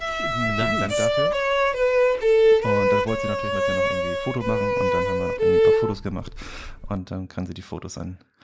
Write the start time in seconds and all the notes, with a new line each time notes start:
0.00 E5
0.89 D5
1.32 C#5
1.73 B4
2.21 A4
2.62 B4
3.07 C#5
4.40 B4
5.38 A4